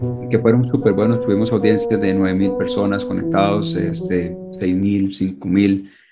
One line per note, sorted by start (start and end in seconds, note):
0.00 0.80 B2
0.81 1.60 B3
1.60 2.40 A#3
2.41 3.20 B3
3.20 3.98 E3
3.98 4.78 F#3